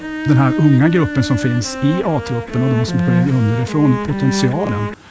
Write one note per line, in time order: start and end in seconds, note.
0.00 0.81 D#4
0.81 1.63 D4
1.63 2.04 C4
2.06 2.47 A#3
2.50 2.87 A3
2.87 3.28 F3
3.29 3.67 A#3
3.67 4.08 G#3
4.10 4.51 G3
4.52 4.93 G#3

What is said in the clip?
den här unga gruppen som finns i A-truppen och de som är på väg underifrån, potentialen?